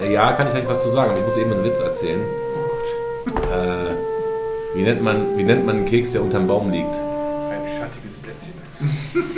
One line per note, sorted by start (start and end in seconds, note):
0.00 0.65 D5
0.65 1.95 C5
1.95 3.27 A#4
3.30 4.94 A4
4.94 5.93 G4
5.94 6.60 F#4
6.60 7.92 D4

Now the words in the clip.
Äh, Ja, kann ich gleich was zu sagen, aber ich muss eben einen Witz erzählen. Oh Gott. Äh, wie, nennt man, wie nennt man einen Keks, der unterm Baum liegt? Ein schattiges Plätzchen.